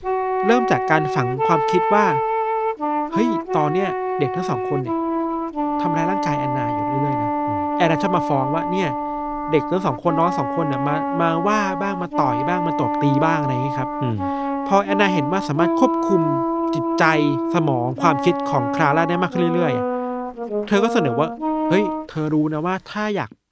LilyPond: \new Staff \with { instrumentName = "saxophone" } { \time 4/4 \tempo 4 = 87 fis'2 a'2 | d'8 e'8 fis'2 e'4 | d'1~ | d'2~ d'8 cis'4.~ |
cis'4. d'2~ d'8~ | d'8 cis'4 d'4 e'4.~ | e'2 cis'2 | b4. ais16 gis16 ais4 dis'4 | }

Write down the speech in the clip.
เริ่มจากการฝังความคิดว่าเฮ้ย ตอนเนี้ยเด็กทั้งสองคนเนี่ยทำร้ายร่างกายแอนนาอยู่เรื่อยๆนะอืมแอนนาจะมาฟ้องว่าเนี่ยเด็กทั้งสองคนน้องสองคนเนี่ยมามาว่าบ้างมาต่อยบ้างมาตบตีบ้างอะไรอย่างเงี้ยครับอืมพอแอนนาเห็นว่าสามารถควบคุมจิตใจสมองความคิดของคลาร่าได้มากขึ้นเรื่อยๆอะเธอก็เสนอว่าเฮ้ย เธอรู้นะว่าถ้าอยาก